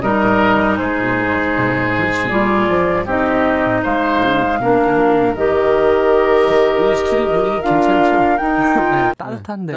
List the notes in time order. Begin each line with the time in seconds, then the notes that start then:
0.00 G3 D#4 A#4 D#5
0.77 G#3 G#4 C5
2.28 G3 F4 D5
2.68 F3
3.05 C4 D#4 G4 D#5
3.82 G#3 C5 F5
4.60 A#3 D4 A#4
5.34 D#3 G4 D#5
7.61 D4 F4 F5
8.37 D#4 G5
8.75 F4